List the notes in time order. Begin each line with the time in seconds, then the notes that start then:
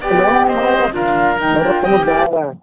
0.00 B3 G4 D5 G5
0.46 C4 C5 D#5
0.89 D4 F4 A#4 F5
1.37 D#4 G5
1.59 D4 F4
1.83 C4 G4 D#5
2.04 A#3 D5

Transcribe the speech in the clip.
No, no, no robamos nada.